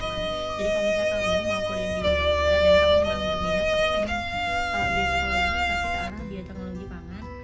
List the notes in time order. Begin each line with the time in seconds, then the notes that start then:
0.00 D#5
2.03 D5
3.03 D#5
4.07 F5